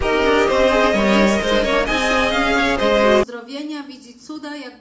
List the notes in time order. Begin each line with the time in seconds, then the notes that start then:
0.00 D#4 G4 A#4 D#5
0.24 D4
0.47 C4 C5
0.70 G#4
0.92 G3 A#4 C#5
1.41 G#3 C5
1.63 A#3 C#5
1.85 C4 G#4 D#5 G#5
2.31 C#4 F5
2.56 C#5
2.76 G#3 C5 D#5
3.03 F#4